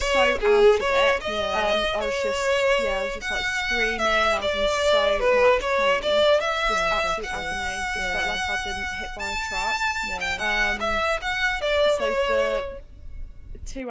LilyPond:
\new Staff \with { instrumentName = "violin" } { \time 4/4 \tempo 4 = 150 cis''4 gis'4 cis''4 dis''4~ | dis''4 cis''2. | fis''2 e''4 d''4~ | d''4 b'4 cis''4 d''4 |
e''2 fis''2~ | fis''2. a''4~ | a''4. g''8 fis''4 e''4 | fis''4 d''4 cis''2 | }